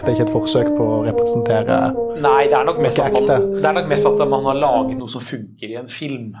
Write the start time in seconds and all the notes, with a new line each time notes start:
0.02 D#4
0.56 D4
1.11 A#3
1.67 C4
1.93 A#3
2.21 A3
2.74 A#3
3.05 G#3
3.32 G3
3.90 G#3
4.45 C#4
4.72 C4